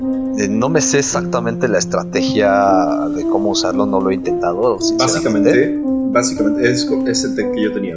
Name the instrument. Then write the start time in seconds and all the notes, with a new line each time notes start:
tuba
0.00 C4
1.12 F3
2.12 C4
2.67 D4
3.20 E4
3.70 C4
4.26 F4
4.79 E4
5.31 D4
5.82 C4
6.36 D4
6.87 C4
7.40 B3